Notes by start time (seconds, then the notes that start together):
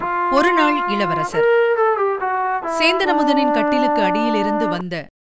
0.00 F4
1.33 A#4
1.76 A4
1.97 G4
2.20 F#4
2.62 E4
3.04 D4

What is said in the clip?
ஒரு நாள் இளவரசர். சேந்தனமுதனின் கட்டிலுக்கு அடியிலிருந்து வந்த